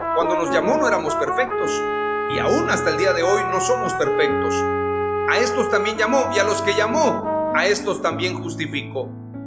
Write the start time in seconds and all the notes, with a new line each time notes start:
0.00 E4
0.23 D#4
0.43 C#4
0.61 D#4
1.06 E4
1.26 F#4
1.50 G#4
3.20 F#4
4.03 G#4
5.95 E4
7.23 D#4